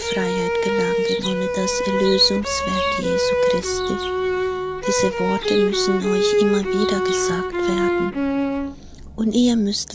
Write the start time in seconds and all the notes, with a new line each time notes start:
0.00 A#4
1.21 B4
2.43 C#5
3.02 B4
3.63 F#4
4.82 B4
5.11 A#4
5.43 G#4
5.72 F#4
6.02 G#4
6.64 F#4
7.52 F4
8.14 C#4